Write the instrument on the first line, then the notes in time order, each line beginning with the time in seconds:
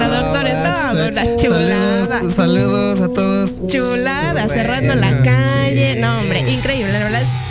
tuba
0.00 C#4
1.19 A#3
2.36 B3
3.60 F#3
4.81 B2